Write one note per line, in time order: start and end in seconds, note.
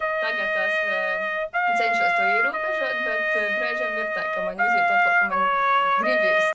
0.00 1.49 D#5
1.53 2.52 F5
2.52 4.54 D#5
4.57 5.30 F5
5.30 6.02 C#5
6.02 6.53 D#5